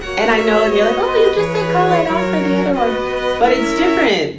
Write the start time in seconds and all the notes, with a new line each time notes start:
0.00 A#3 F#4 C#5 F#5
0.38 E5
0.69 B3 D#5
1.03 B4
1.37 E3 G#4 C#5
2.05 F#3 F#4 A#4
2.74 B3 B4 D#5
3.42 C#4 E4 A#4 E5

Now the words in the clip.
And I know and you're like, oh, you just said call it off for the other one. But it's different